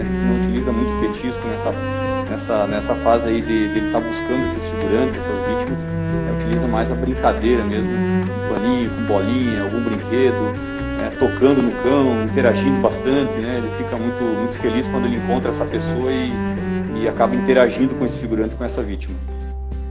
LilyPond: \new Staff \with { instrumentName = "cello" } { \time 4/4 \tempo 4 = 105 fis4 gis4 ais4 c'4 | cis'2 dis'4 e'4 | a4 b4 e2~ | e8 a8 gis8 fis4 b4 cis'8~ |
cis'8 d'8 cis'8 b4 cis'4 d'8 | cis'8 b8 a8 g4 a4 ais8~ | ais8 b4 a8 g8 fis8 d8 e8 | a8 g8 fis8 d8 g4 d4 | }